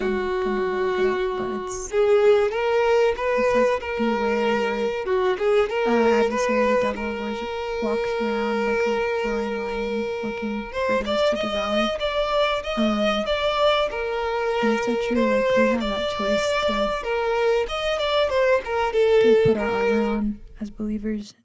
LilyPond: \new Staff \with { instrumentName = "violin" } { \time 4/4 \tempo 4 = 95 fis'2. gis'4 | ais'4 b'4 ais'2 | fis'8 gis'8 ais'4 b'4 ais'4~ | ais'1~ |
ais'4 c''8 d''8 dis''4 d''4 | dis''4 d''4 ais'2 | c''4 d''2 ais'4 | dis''8 d''8 c''8 ais'8 a'4 ais'4 | }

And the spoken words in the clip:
I'm I'm not gonna look it up, but it's it's like beware your uh, adversary, the devil, roars, walks around like a roaring lion, looking for those to devour. Um, and it's so true. Like we have that choice to to put our armor on as believers